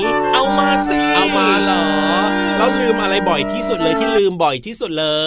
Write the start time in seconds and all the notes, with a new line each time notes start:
0.00 D3 F#4 D5 A5
0.22 C5
0.42 G3 D4 A#4 G5
0.84 D3 A4 F#5
1.27 G3 A#4 G5
3.37 E5
3.77 A3 C#4 A4
3.99 G4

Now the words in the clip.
เอามาสิเอามาเหรออมแล้วลืมอะไรบ่อยที่สุดเลยที่ลืมบ่อยที่สุดเล